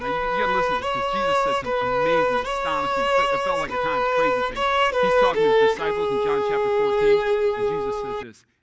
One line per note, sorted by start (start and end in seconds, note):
0.00 0.81 B4
0.81 1.64 C#5
1.64 2.44 B4
2.44 3.68 C#5
3.69 4.52 B4
4.55 4.92 C#5
4.92 5.33 B4
5.35 5.76 A4
5.78 8.23 G#4